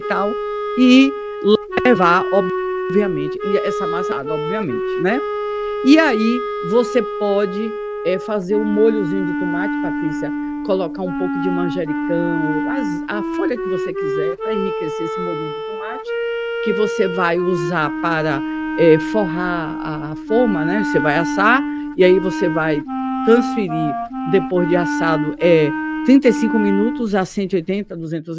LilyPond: \new Staff \with { instrumentName = "clarinet" } { \time 4/4 \tempo 4 = 71 gis'2 fis'2 | gis'4 a'8 fis'8 gis'2~ | gis'2 d'2~ | d'4 cis'4 d'4. e'8 |
fis'8 g'8 a'2 ais'4~ | ais'8 f'8 dis'2. | d'2 dis'4 c'4 | ais8 c'8 d'4 dis'4 d'4 | }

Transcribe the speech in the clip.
tal, e levar, obviamente, e essa massa, obviamente, né? E aí você pode é, fazer um molhozinho de tomate, Patrícia, colocar um pouco de manjericão, as, a folha que você quiser, para enriquecer esse molhinho de tomate, que você vai usar para é, forrar a, a forma, né? Você vai assar, e aí você vai transferir, depois de assado, é 35 minutos a 180, 200